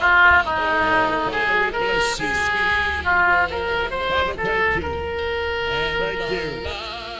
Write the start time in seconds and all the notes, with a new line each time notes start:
0.00 F4
0.45 D#4
1.31 G#4
1.72 A#4
2.18 G#4
3.03 F4
3.50 A#4
3.90 C5
4.37 A4
4.82 A#4